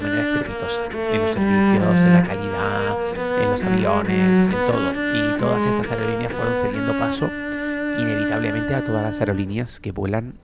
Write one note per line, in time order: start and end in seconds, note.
0.00 0.45 D4
0.46 0.91 A#3
0.92 1.36 A3
1.36 1.80 G3
1.80 2.25 F3
2.25 3.15 A#3
3.15 3.60 B3
3.61 3.82 F#3
3.82 4.05 G#3
4.07 4.51 F#3
4.51 4.73 B3
4.73 4.94 C#4
4.94 5.39 D4
5.39 5.84 G#3
5.85 6.30 A#3
6.32 6.74 B3
6.74 7.19 C#4
7.19 9.43 D4